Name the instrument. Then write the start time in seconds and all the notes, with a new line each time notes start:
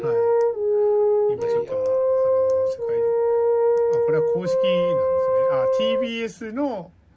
horn
0.00 A#4
0.54 G#4
1.38 A#4
1.67 C5
2.78 A#4
4.43 C5